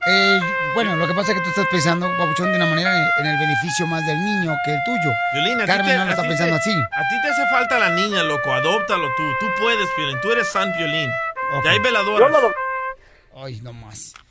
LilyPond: \new Staff \with { instrumentName = "trumpet" } { \time 4/4 \tempo 4 = 148 f''4 c''4 cis''4 c''4~ | c''4 cis''4 dis''4 f''4 | g''4 gis''2 f''4~ | f''2 g''4 e''4~ |
e''4 g''4 f''4 e''4 | d''2 c''2~ | c''4 d''4 e''2 | c''2 d''4 c''4 | }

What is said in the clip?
Eh, bueno, lo que pasa es que tú estás pensando, Papuchón, de una manera en el, en el beneficio más del niño que el tuyo. Violín, a ti Carmen te- no lo está pensando te- así. A ti te hace falta la niña, loco. Adóptalo tú. Tú puedes, Violín. Tú eres San Violín. Ya hay veladoras. Ay, no más.